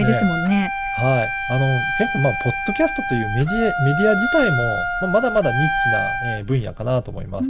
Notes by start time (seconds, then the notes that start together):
0.00 F5
0.49 G5
3.45 F5
5.41 G5